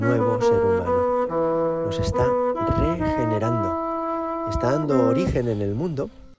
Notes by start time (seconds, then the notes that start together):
0.00 C#4
0.17 B3
0.39 A#3
0.84 B3
1.28 E3
2.11 B3
2.54 E4
2.98 D#4
3.41 E4
4.88 C4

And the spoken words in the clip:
nuevo ser humano. Nos está regenerando, está dando origen en el mundo